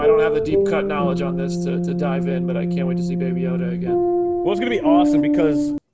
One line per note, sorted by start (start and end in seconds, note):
0.00 0.48 A3
0.50 0.98 G3
0.98 3.86 F3
3.86 4.82 F4
4.82 5.78 D4